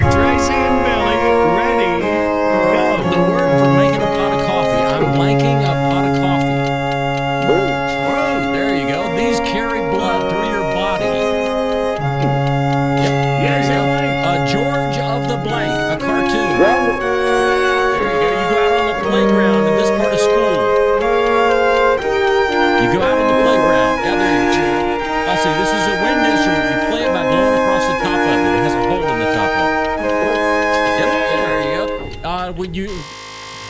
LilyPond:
<<
  \new Staff \with { instrumentName = "violin" } { \time 4/4 \tempo 4 = 60 cis''2 c''4 cis''4 | dis''4 f''2.~ | f''2 dis''2 | f''2.~ f''8 fis''8 |
gis''4 fis''4 f''4 dis''4~ | dis''4 f''4 g''4 gis''4~ | gis''4 g''2 gis''4~ | gis''4 g''4 gis''2 | }
  \new Staff \with { instrumentName = "flute" } { \time 4/4 gis'4 ais'4 gis'2~ | gis'1~ | gis'4 ais'2 gis'4~ | gis'1 |
cis''1 | c''4 cis''8 c''8 ais'4 c''4 | ais'2. c''4 | ais'2 c''2 | }
  \new Staff \with { instrumentName = "horn" } { \time 4/4 f'2 dis'4 cis'4~ | cis'8 c'8 cis'2.~ | cis'2. c'4 | cis'2.~ cis'8 dis'8 |
f'4 fis'4 gis'4 ais'4 | gis'2 g'8 f'8 dis'4 | f'4 dis'2. | f'4 dis'2. | }
  \new Staff \with { instrumentName = "double bass" } { \time 4/4 cis'8 c'8 ais4 gis8 fis8 f8 cis8 | gis4 cis2. | cis'4 ais4 fis4 gis4 | cis1 |
cis'8 c'8 ais4 gis4 g4 | gis4 ais4 dis'8 d'8 c'4 | d'4 dis'4 d'4 c'4 | d'4 dis'4 gis2 | }
>>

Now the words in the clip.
Tracy and Billy, ready, go. The word for making a pot of coffee. I'm blanking a pot of coffee. Brewing. Bro. There you go. These carry blood through your body. Lanes. Yep. Yeah, there you go. Lanes. Uh, George of the Blank, a cartoon. Jungle. Yeah. There you go. You go out on the playground in this part of school. You go out on the Recess. playground. Yeah, there you there you go. I see. This is a wind instrument. You play it by blowing across the top of it. It has a hole in the top of it. Yep. There you go. Uh, when you